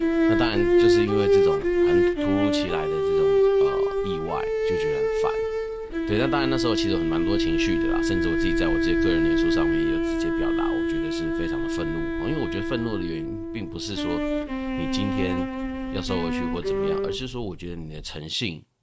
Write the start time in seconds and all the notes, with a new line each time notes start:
0.00 E4
0.53 F4
1.07 G4
1.62 F4
2.16 D4
2.68 G4
4.28 A4
5.92 E4
13.95 D4
14.46 C4
16.06 B3
16.63 G3